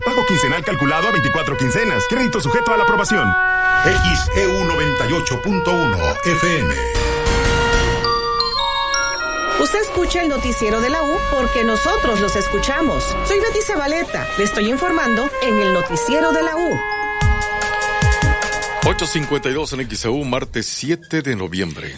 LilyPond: \new Staff \with { instrumentName = "oboe" } { \time 4/4 \tempo 4 = 98 b'4 cis''4. b'4. | ais'4 fis'2 b'4~ | b'4 ais'8. b'16 cis''8. b'16 ais'4~ | ais'2 cis''4 dis''4 |
cis''1~ | cis''2. dis''4 | cis''4 c''4 ais'4 gis'4~ | gis'1 | }